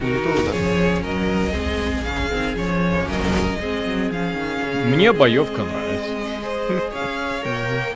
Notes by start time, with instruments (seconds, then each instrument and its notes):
0.00 cello D#3, viola D#4, violin F#4 A#4
0.50 cello F3, viola C#4, violin G#4 C#5
1.02 cello F#3, violin A#4 D#5
1.51 cello G#3, viola C4, violin G#4
2.03 cello C#3, viola C#4, violin F5
2.31 cello D#3, viola C4
2.54 cello F3, viola C#4, violin C#5
3.05 cello F#3, violin A#4 D#5
3.59 cello G#3, viola C4, violin G#4
3.84 cello F#3
4.11 cello F3, viola C#4, violin F5
4.33 cello D#3
4.62 cello C#3
5.12 cello G#3, viola C4, violin D#5
6.42 viola G#4, violin C5
6.90 cello C#4, violin C#5 F5
7.42 cello A#3, viola A#4, violin G5